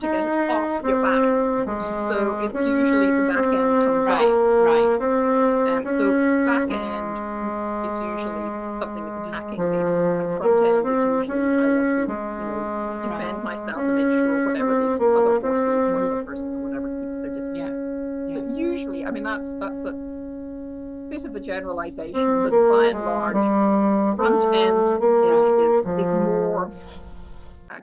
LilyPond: \new Staff \with { instrumentName = "bassoon" } { \time 4/4 \tempo 4 = 72 dis'4 c'4 gis4 cis'4 | c'4 ais4 c'4 cis'4 | gis2.~ gis8 f8~ | f8 ais8 c'8 cis'4 gis4.~ |
gis8 cis'4 c'8 ais8 c'4 cis'8~ | cis'1~ | cis'2~ cis'8 c'8 ais8 gis8 | g4 a4 ais4 f4 | }